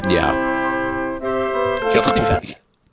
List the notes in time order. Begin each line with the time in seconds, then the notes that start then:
0.00 C3 E4 G4 C5
1.19 C4 G4 C5 E5
1.52 B3
1.79 A3 A4 F5